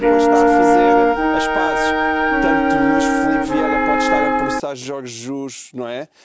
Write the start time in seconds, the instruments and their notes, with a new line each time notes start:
0.00 bassoon A#3, clarinet D4, oboe A#4, flute F5
1.15 clarinet D#4, bassoon D#4, flute G5
2.30 bassoon C#4
3.46 bassoon C4, oboe G#4, flute G#5